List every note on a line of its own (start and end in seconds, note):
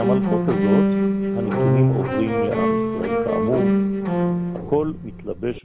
0.00 0.24 G3
0.24 0.50 F3
0.51 1.53 G3
1.54 2.05 C3
2.06 2.26 C4
2.26 2.52 A#3
2.53 3.04 A3
3.05 3.27 A#3
3.27 3.52 A3
3.56 4.06 G3
4.06 4.57 F3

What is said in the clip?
המלכות הזאת הנתונים עוברים לעם ישראל. כאמור, הכל מתלבש